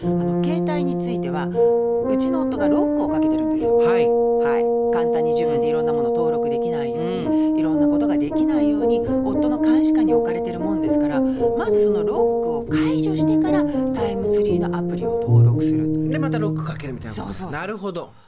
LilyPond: \new Staff \with { instrumentName = "tuba" } { \time 4/4 \tempo 4 = 116 f2. ais4 | c'4 d'4 dis'4 ais4~ | ais1~ | ais2 dis'4 d'4 |
dis'8 d'8 ais8 c'8 d'8 dis'4 ais8~ | ais8 dis'8 d'8 c'8 ais8 gis4 ais8~ | ais8 dis4 dis'8 d'8 c'8 ais8 gis8 | f4 ais8 ais,8 dis2 | }